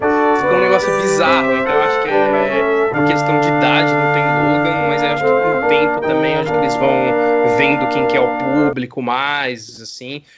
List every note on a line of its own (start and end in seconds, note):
0.00 0.40 D4
0.00 0.81 F#4
0.00 0.42 A4
0.00 1.25 D5
0.40 0.81 B3
0.40 1.25 B4
0.81 1.23 G3
0.81 1.64 G4
1.24 1.66 C4
1.24 2.08 C5
1.24 1.65 E5
1.65 2.08 A3
1.65 2.07 A4
1.65 2.07 F#5
2.07 2.50 G3
2.07 2.48 D4
2.07 2.49 B4
2.07 2.28 G5
2.32 2.93 E5
2.48 2.92 A3
2.48 2.90 C#4
2.48 4.78 A4
2.92 4.38 D3
2.92 5.20 D4
2.92 6.01 F5
4.39 4.78 D4
4.78 5.20 A#3
4.78 5.19 A#4
5.19 5.61 A3
5.19 5.41 C4
5.19 5.61 C5
5.42 5.52 F4
5.52 5.61 C4
5.61 6.04 A#3
5.61 6.02 D4
5.61 8.53 A#4
6.01 6.45 D#3
6.01 6.45 D#4
6.01 6.43 G5
6.45 8.56 A#3
6.45 8.73 D4
6.45 8.73 F5
8.53 8.73 A3
8.53 8.73 C5